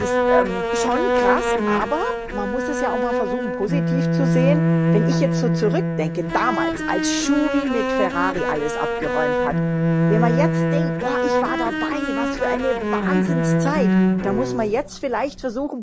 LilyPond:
\new Staff \with { instrumentName = "cello" } { \time 4/4 \tempo 4 = 131 b4 ais4 b4 ais8 gis8 | ais4 b2. | e1~ | e4.~ e16 e'4 dis'4 cis'16~ |
cis'8. c'4 cis'8 b8 ais4 b16~ | b8. e2.~ e16 | b4 e'8 dis'8 cis'4 b8 ais8 | gis8 fis8 e4 fis4 b,4 | }